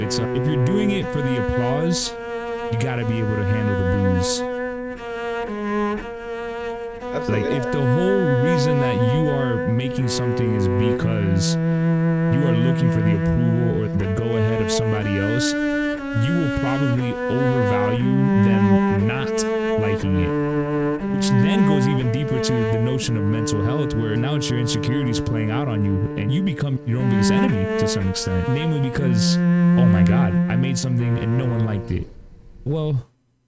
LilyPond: \new Staff \with { instrumentName = "cello" } { \time 4/4 \tempo 4 = 60 b,4 b4 ais4 b4~ | b4 ais8 gis8 ais4 b4~ | b2 b,4 e4~ | e2 a4 d'4 |
cis'4 b4 g4 a4 | d4 g4 a4 d4~ | d2. g8 a8 | ais4 f2 ais,4 | }